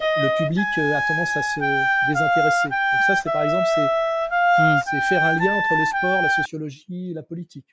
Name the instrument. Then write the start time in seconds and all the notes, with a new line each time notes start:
clarinet
0.00 D#5
0.56 G#5
1.59 G5
2.14 F5
2.69 G5
3.25 E5
4.29 F5
4.85 G5
5.39 A5
5.92 G5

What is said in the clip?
le public euh, a tendance à se désintéresser. Donc ça, c'est par exemple, c'est hmm. c'est faire un lien entre le sport, la sociologie, et la politique.